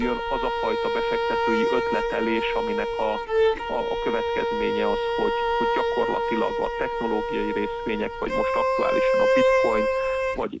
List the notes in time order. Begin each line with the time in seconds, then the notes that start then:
0.00 A#4
3.26 A4
3.58 A#4
8.28 C5